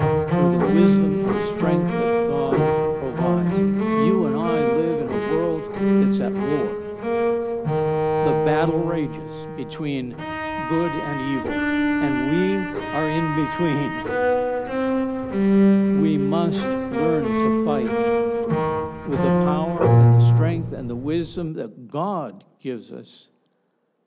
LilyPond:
\new Staff \with { instrumentName = "double bass" } { \time 4/4 \tempo 4 = 94 dis8 f8 g4 gis8 f8 ais4 | dis4 f8 g8 a4 ais4 | gis4 g4 gis4 ais4 | dis1 |
dis'2 d'2 | dis'2 b4 c'4 | g2 c'8 ais8 a4 | ais4 dis4 f4 ais,4 | }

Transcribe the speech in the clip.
through the wisdom and strength that God provides. You and I live in a world that's at war. The battle rages between good and evil and we are in between. We must learn to fight with the power and the strength and the wisdom that God gives us